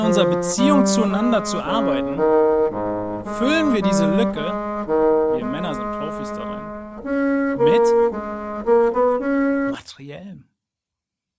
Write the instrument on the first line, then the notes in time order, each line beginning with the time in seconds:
bassoon
0.01 F3
0.56 G3
1.08 G#3
1.64 C#3
2.16 D#3
2.70 G#2
3.25 G#3
3.80 G3
4.33 G#3
4.86 D#3
5.39 G#3
7.03 C#4
7.57 A#3
8.10 G#3
8.65 A#3
8.92 B3
9.19 C#4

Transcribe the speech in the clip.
unserer Beziehung zueinander zu arbeiten, füllen wir diese Lücke, wir Männer sind Profis darin, mit materiellem.